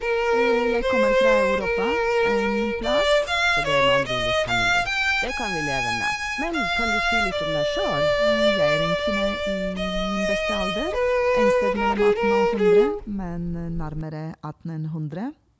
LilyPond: \new Staff \with { instrumentName = "violin" } { \time 4/4 \tempo 4 = 148 ais'2 c''2 | ais'2. d''4 | f''4 cis''4 dis''4 f''4 | g''4 gis''2. |
f''2 d''2~ | d''1 | dis''2. b'4~ | b'4 ais'8 gis'8 ais'4 gis'4 | }